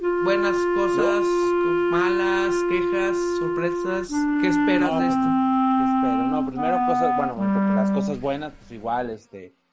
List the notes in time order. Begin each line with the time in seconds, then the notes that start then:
0.00 F4
4.08 D4
4.88 C4
6.53 B3
7.33 G3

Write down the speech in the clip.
buenas cosas, malas, quejas, sorpresas, ¿qué esperas de pues, esto? ¿Qué espero? No, primero cosas, bueno, entre las cosas buenas, pues igual, este,